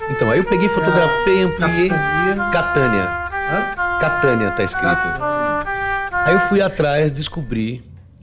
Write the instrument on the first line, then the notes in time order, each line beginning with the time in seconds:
oboe
0.00 A4
0.45 A#4
1.60 G#4
1.89 G4
2.36 F4
3.30 G4
3.76 F4
4.71 F#4
5.19 D4
5.64 G4
6.11 F4